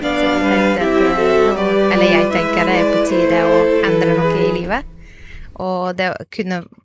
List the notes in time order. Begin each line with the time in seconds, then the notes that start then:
0.00 B3 D4 D5 F5
0.41 G3 B4
0.77 C4 E4 G4 E5
1.16 F#4 A4
1.54 G3 G4 B4 D5
1.94 F4
2.30 G#3 E4 E5
2.72 D5
3.08 A3 C5
3.49 A4
3.85 E3 B4
4.21 G#4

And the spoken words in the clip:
Så vi tenkte at eh, nå, eller jeg tenker det er på tide å endre noe i livet. Og det kunne